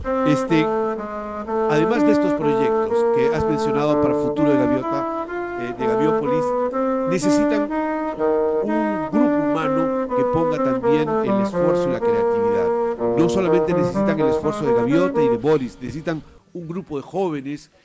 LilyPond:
\new Staff \with { instrumentName = "bassoon" } { \time 4/4 \tempo 4 = 125 c'4 a4 gis4 a4 | d'4 a4 ais4 a4 | d4 d'4 e'4 f'4 | a4 b4 c'4 d'4 |
dis'4 dis4 dis'4 d'4 | c'4 b4 c'8 ais8 a8 g8 | f4 ais2 ais,4 | dis8 f8 g8 dis8 gis8 ais8 cis'8 ais8 | }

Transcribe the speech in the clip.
este, además de estos proyectos que has mencionado para futuro de Gaviota, eh, de Gaviópolis, necesitan un grupo humano que ponga también el esfuerzo y la creatividad. No solamente necesitan el esfuerzo de Gaviota y de Boris, necesitan un grupo de jóvenes